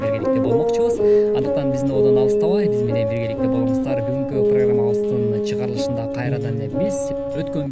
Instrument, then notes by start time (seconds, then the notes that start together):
tuba
0.00 C#4
0.23 C4
0.48 A#3
0.97 G#3
1.43 C#4
1.92 G#3
2.89 C#4
3.37 C4
3.87 C#4
4.31 G#3
5.75 C#4
6.23 C#3
6.73 C#4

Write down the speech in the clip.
биргеликте болмокчубуз. Андыктан биздин одон алыстабай биз менен биргеликте болуңуздар. Бүгүнкү программабыздын чыгарылышында кайрадан эле биз өткөн